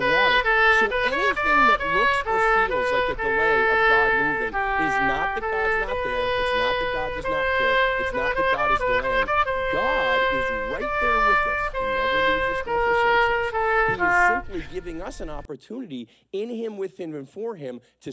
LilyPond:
\new Staff \with { instrumentName = "oboe" } { \time 4/4 \tempo 4 = 133 b'4 a'4 b'8 cis''8 d''4 | cis''4 a'4 b'4 a'4~ | a'2 g'2 | a'4 b'2. |
c''2 b'8 c''8 d''8 b'8 | c''8 d''8 c''2. | d''2 c''2 | ais'2 a'4 f'4 | }